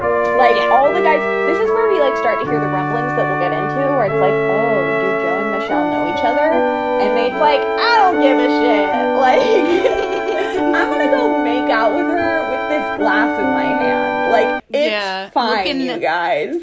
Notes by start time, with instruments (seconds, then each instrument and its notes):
0.00 tuba A#3, trombone F4, horn D5, trumpet D5
0.82 tuba G3, trombone G4, horn A#4, trumpet E5
1.61 tuba A3, trombone E4, horn A4, trumpet C#5
2.44 tuba D3, trombone F#4, trumpet D5
4.06 tuba A3, trombone C#4, trumpet E5
5.68 tuba D4, trombone D4, trumpet F#5
6.10 tuba C#4
6.49 tuba B3, horn B4, trumpet G5
7.30 tuba C#4, trombone E4, horn A4
8.11 tuba D4, trombone D4, trumpet F#5
8.92 tuba B3, horn B4, trumpet G5
9.73 tuba C#4, trombone E4, horn A4
10.54 trombone D4, tuba D4, trumpet F#5
12.16 tuba C#4, trombone E4, trumpet G5
12.96 tuba D4, trombone D4, trumpet F#5
13.40 tuba C4
13.77 tuba B3, horn B4, trumpet G5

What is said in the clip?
Like Yeah. all the guys, this is where we like start to hear the rumblings that we'll get into, where it's like, oh, do Joe and Michelle know each other? And Mm-hmm. Nayte's like, I don't give a shit. Like, I'm gonna go make out with her with this glass in my hand. Like, it's Yeah, fine, you guys.